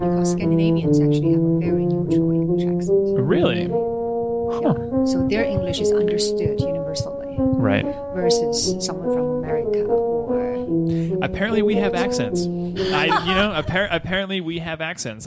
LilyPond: \new Staff \with { instrumentName = "tuba" } { \time 4/4 \tempo 4 = 146 f4 e4 d4 e4 | f4 e4 f4 g4 | f4 ais2. | c'4 cis'4 gis2 |
cis'2 c'4 cis'4 | ais4 fis4 b4 ais8 gis8 | ais4 b4 e4 fis4 | gis8 ais8 b4 f4 fis4 | }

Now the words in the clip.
because Scandinavians actually have a very neutral English accent. Really? Yeah. So their English is understood universally Right. versus someone from America or Apparently, we have accents. I, you know, appar- apparently we have accents.